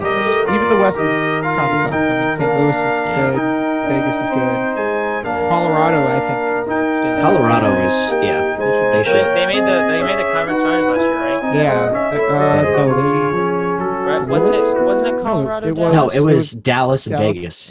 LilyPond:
<<
  \new Staff \with { instrumentName = "trumpet" } { \time 4/4 \tempo 4 = 126 dis''4 d''4 dis''4 f''4 | g''4 f''2 g''4~ | g''2 gis''4 f''4~ | f''2 g''2 |
gis''4 g''4 gis''4 g''4 | gis''4 e''4 fis''4 gis''4~ | gis''8 fis''8 e''4 dis''4 cis''4~ | cis''4 a'4 gis'4 fis'4 | }
  \new Staff \with { instrumentName = "horn" } { \time 4/4 ais'1~ | ais'1~ | ais'4 c''2 ais'4~ | ais'1 |
c''4 g'4 c''4 cis''4 | dis''4 cis''4 b'4. cis''8 | dis''4. cis''4 c''8 gis'4~ | gis'4 fis'4 e'2 | }
  \new Staff \with { instrumentName = "trombone" } { \time 4/4 g'4 f'4 g'4 f'4 | dis'4 d'2 dis'4~ | dis'2. d'4~ | d'2 dis'2~ |
dis'2. ais'4 | gis'2 fis'4 e'4 | dis'8 c'8 cis'8 e'8 a'8 gis'16 fis'16 f'4 | cis'2 b2 | }
  \new Staff \with { instrumentName = "tuba" } { \time 4/4 g8 a8 ais4 dis4. d8 | dis4 ais2 dis'4 | d'4 c'4 gis4 ais4~ | ais2 dis'4 d'4 |
c'4 ais4 gis4 ais4 | c'4 cis'4 dis'4 e'4 | c'8 gis8 cis'8 a8 fis8 gis8 cis4 | f4 fis4 gis8 a8 b4 | }
>>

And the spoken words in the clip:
Columbus. I even think. the West is kind of tough. I mean, St. Louis is Yeah. good. Vegas is good. Yeah. Colorado, I think, is a Stanley. Colorado favorite. is yeah. They should. they should. They, they made the they made the conference finals last year, right? Yeah. they- Uh, Yeah. No, they. Right? Wasn't it? it? Wasn't it No, Colorado? it was- Dallas? No, it it was was Dallas and Dallas Vegas.